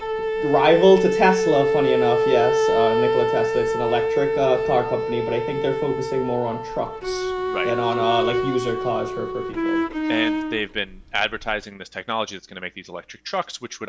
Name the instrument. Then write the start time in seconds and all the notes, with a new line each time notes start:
violin
0.00 A4
7.00 F#4
9.54 E4
9.91 D#4